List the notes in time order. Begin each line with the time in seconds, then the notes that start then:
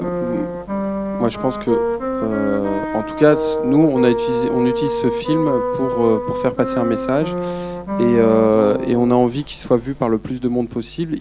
0.00 F3
0.66 G3
1.32 G#3
1.65 A#3
1.98 C4
2.28 C#4
2.62 D#4
3.26 D#3
3.93 A#3
5.23 B3
6.55 C4
7.19 F3
7.85 G3
8.51 C3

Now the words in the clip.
moi je pense que, euh, en tout cas, nous, on, utilise ce film pour, euh, faire passer un message et, euh, et on a envie qu'il soit vu par le plus de monde possible,